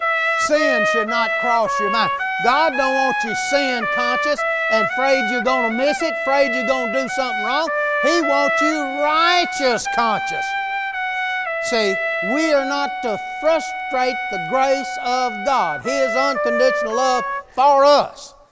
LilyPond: \new Staff \with { instrumentName = "trumpet" } { \time 4/4 \tempo 4 = 110 e''4 dis''4 e''4 cis''4 | fis''4 gis''4 fis''4 d''4 | e''4 fis''4 e''8 fis''16 g''16 e''4~ | e''4 fis''4 d''4 e''4 |
fis''2 g''2 | fis''4 e''2 fis''4~ | fis''1~ | fis''4 e''4 d''4 cis''4 | }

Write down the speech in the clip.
Sin should not cross your mind. God don't want you sin conscious and afraid you're going to miss it, afraid you're going to do something wrong. He wants you righteous conscious. See, we are not to frustrate the grace of God, His unconditional love for us,